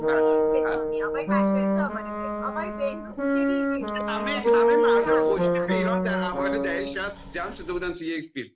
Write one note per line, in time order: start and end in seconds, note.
0.00 1.26 D#3
1.26 1.87 G3
1.87 3.13 G#3
3.17 3.80 C#4
3.81 4.43 G#3
4.43 5.04 A#3
5.04 5.36 D#3
5.37 5.67 F3
5.67 6.30 F#3
6.32 6.95 C#3